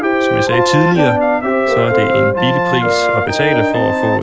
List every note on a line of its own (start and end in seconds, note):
0.00 0.47 E4
0.00 0.47 G4
0.00 0.94 C5
0.00 0.49 G5
0.49 0.95 F4
0.49 0.94 F4
0.49 0.95 A5
0.94 1.41 B3
0.94 1.43 D4
0.94 1.41 D5
0.94 1.19 G5
1.20 1.41 F5
1.41 1.65 C4
1.41 1.88 G4
1.41 2.81 C5
1.41 1.86 E5
1.67 1.88 A#3
1.86 2.11 A3
1.86 2.33 C4
1.86 2.33 F5
2.12 2.35 G3
2.33 2.82 F3
2.33 3.26 F4
2.33 2.81 A5
2.81 3.28 A#3
2.81 3.27 D5
2.81 3.27 F5
3.26 4.19 D#4
3.26 3.50 D#4
3.26 3.75 A#4
3.26 3.73 G5
3.50 3.73 D4
3.73 4.20 C4
3.73 4.21 C5
3.73 4.20 A5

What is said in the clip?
som jeg sagde tidligere, så er det en billig pris at betale for at få